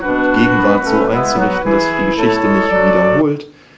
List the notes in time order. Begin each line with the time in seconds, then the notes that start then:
0.00 B2 D4 F#4 B4
0.56 B3
0.81 A3 C#4
1.08 G#3 B3 E4
1.34 F#3 F#4
1.63 E3 E4 G#4
2.16 A3 A4 C#5
2.42 G#3
2.68 F#3 F#4 D5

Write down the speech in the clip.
die Gegenwart so einzurichten, dass sich die Geschichte nicht wiederholt,